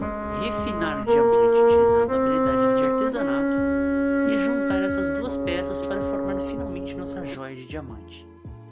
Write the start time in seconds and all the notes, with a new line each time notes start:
0.00 G#3
1.05 A#3
2.07 C4
3.14 C#4
5.24 C#3